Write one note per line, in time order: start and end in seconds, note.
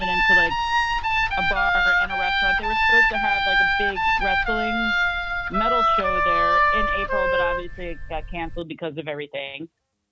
0.00 0.49 A5
0.49 1.02 A#5
1.03 1.29 A5
1.30 1.55 G5
1.55 2.07 F5
2.09 2.61 G5
2.62 3.13 A5
3.13 3.92 G5
3.95 4.20 A5
4.20 4.45 G5
4.45 5.50 F5
5.52 6.03 E5
6.03 7.08 D5
7.08 7.61 C5